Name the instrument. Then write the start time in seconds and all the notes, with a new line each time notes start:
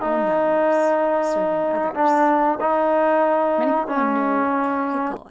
trombone
0.00 D#4
1.94 D4
2.60 D#4
3.87 C#4